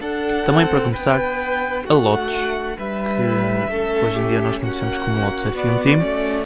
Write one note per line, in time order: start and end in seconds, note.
0.00 0.46 D4
0.00 3.69 D4
0.00 0.91 A4
0.00 0.92 F#5
0.47 0.93 C4
0.91 1.85 B3
0.91 1.83 B4
0.91 1.85 G5
1.84 2.77 A3
1.84 2.77 F#4
1.84 2.77 F#5
2.77 3.68 G3
2.77 3.69 B4
2.77 4.62 E5
3.68 4.60 A3
3.68 5.54 C#4
3.68 4.14 A4
4.14 4.60 G4
4.60 5.52 A#3
4.60 6.44 F#4
4.60 5.55 F#5
5.53 5.99 B3
5.53 6.44 D5
5.99 6.44 A3
5.99 6.44 C#4